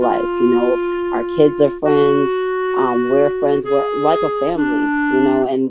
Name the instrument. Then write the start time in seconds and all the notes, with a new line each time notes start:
clarinet
0.00 F4
1.82 F#4
3.62 G#4
4.54 D4